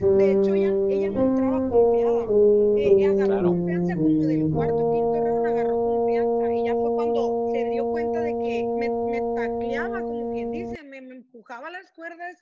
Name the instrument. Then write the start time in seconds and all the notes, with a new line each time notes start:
tuba
0.01 G3
1.15 C4
1.71 A#3
2.26 G#3
2.84 G3
3.40 F3
3.95 D#3
4.54 A#3